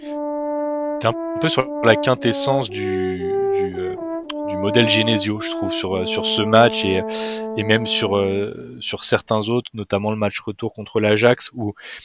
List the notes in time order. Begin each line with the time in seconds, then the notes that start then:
0.00 D4
1.05 E4
1.60 D4
2.13 C#4
2.68 F#4
3.18 G4
3.72 F#4
3.96 E4
4.23 D4
5.34 E4
5.85 A3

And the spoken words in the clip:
T'es un peu sur la quintessence du, du, euh, modèle Genesio, je trouve, sur, euh, sur ce match et, et même sur, euh, sur certains autres, notamment le match retour contre l'Ajax, où